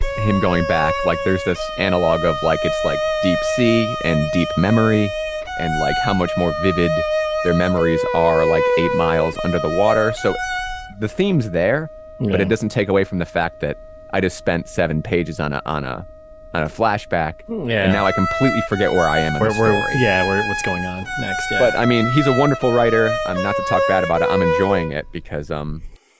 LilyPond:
\new Staff \with { instrumentName = "violin" } { \time 4/4 \tempo 4 = 77 cis''2 dis''2~ | dis''2. fis''4 | dis''2 b'2 | dis''4 fis''4 dis''2~ |
dis''1~ | dis''2. e''4 | fis''4 gis''2 fis''4 | e''4 dis''4 cis''4 b'4 | }